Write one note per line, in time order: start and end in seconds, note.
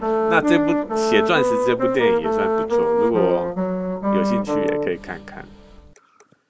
0.00 0.41 A3
0.41 0.85 D4
0.88 1.32 A3
1.32 1.77 B3
1.78 1.98 C4
1.98 2.20 A#3
2.22 2.67 A3
2.68 3.13 A#3
3.13 3.55 F3
3.55 4.00 F#3
4.01 4.45 G3
4.45 4.90 D3